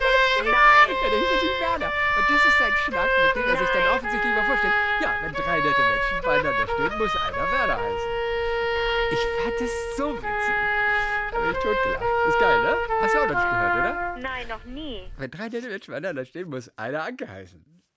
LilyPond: \new Staff \with { instrumentName = "oboe" } { \time 4/4 \tempo 4 = 135 c''4 d''4 c''2 | d''2~ d''8 c''4 b'8 | c''4 gis'2. | cis''2 b'8 cis''8 ais'8 dis''8~ |
dis''8 cis''4 ais'2~ ais'8~ | ais'2. gis'4~ | gis'4. ais'8 c''4 ais'4~ | ais'4 a'4 f'2 | }